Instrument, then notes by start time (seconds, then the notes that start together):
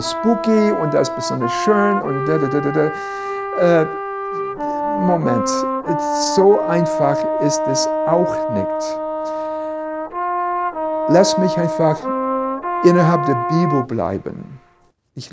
trombone
0.00 E4
1.40 F4
2.04 G4
4.56 D4
5.20 C4
5.85 D4
6.47 D#4
10.11 F4
10.73 D#4
12.01 C4
12.62 F4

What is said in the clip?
spooky und das ist besonders schön und da, da, da, da, da. Äh, Moment, so einfach ist es auch nicht. Lass mich einfach innerhalb der Bibel bleiben. Ich